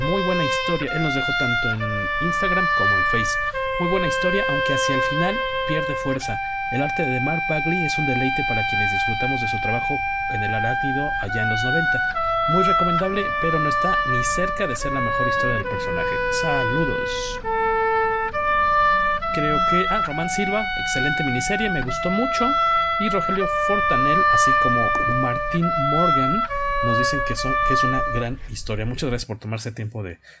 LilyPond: \new Staff \with { instrumentName = "oboe" } { \time 4/4 \tempo 4 = 68 c''4 f''4 d''2 | c''2. g''4~ | g''1~ | g''8. fis''4 e''4 d''4~ d''16~ |
d''8. cis''4 b'2 a'16~ | a'8. d''4 e''4 fis''4~ fis''16~ | fis''8. e''4.~ e''16 d''4.~ | d''4 e''4 cis''4 d''4 | }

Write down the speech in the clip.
Muy buena historia. Él nos dejó tanto en Instagram como en Face. Muy buena historia, aunque hacia el final pierde fuerza. El arte de Mark Bagley es un deleite para quienes disfrutamos de su trabajo en el arácnido allá en los 90. Muy recomendable, pero no está ni cerca de ser la mejor historia del personaje. Saludos creo que. Ah, Román Silva, excelente miniserie, me gustó mucho. Y Rogelio Fortanel, así como Martín Morgan, nos dicen que, son, que es una gran historia. Muchas gracias por tomarse tiempo de